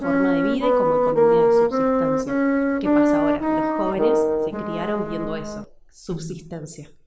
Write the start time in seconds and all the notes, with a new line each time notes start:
0.00 C#4
0.60 B3
1.14 A#3
1.69 C4
2.25 C#4
2.83 D4
3.40 D#4
3.96 D#3
4.51 G#3